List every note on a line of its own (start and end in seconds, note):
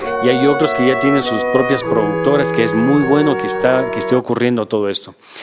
0.00 1.20 A#3
0.00 1.80 F#4
0.00 1.20 C#5
0.00 0.62 F#5
0.62 1.22 E5
1.20 1.80 B3
1.20 2.99 B4
1.20 1.81 D#5
1.81 3.02 E3
1.81 3.01 G#4
1.81 4.21 C#5
2.99 4.21 F#3
2.99 3.61 F#4
2.99 4.19 A#4
3.63 4.21 E4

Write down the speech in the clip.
y hay otros que ya tienen sus propias productoras, que es muy bueno que, está, que esté ocurriendo todo esto.